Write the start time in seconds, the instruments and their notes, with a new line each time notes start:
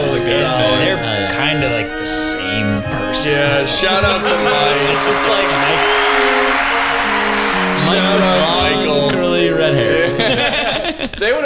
0.00 cello C4, viola F4, violin D#5 G#5
0.49 viola D#4
0.94 cello D4, viola A#4, violin F5
1.84 cello D#4, violin D#5 F#5
2.36 cello C#4
2.82 cello C4, viola D#4, violin G#5
3.27 cello A#3
3.75 cello G#3, viola G#4, violin C#5
4.23 violin C5 F#5
4.67 cello C#4, violin C#5 F5
5.62 viola C#4, violin G#4
6.09 cello C4
6.55 cello A#3, violin A#4
7.02 cello G#3
7.52 cello F#3, violin D#5
8.44 cello G#3, viola C4, violin G#4
9.36 viola F4, violin C#5
9.42 cello C#3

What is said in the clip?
That's a good solid. They're yeah. kind of like the same person. Yeah, shout out to Mike. It's just like Mike. Mike Shout with long, Michael. curly red hair. They would